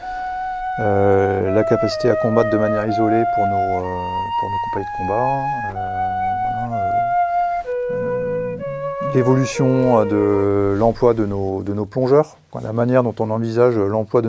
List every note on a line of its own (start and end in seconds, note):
0.00 1.43 F#5
1.44 1.90 E5
1.90 2.85 D#5
2.86 3.81 F5
3.82 4.76 A#5
4.76 5.71 G#5
5.73 6.68 F#5
6.68 7.64 F5
7.64 8.58 B4
8.58 9.53 C#5
9.53 10.48 A#4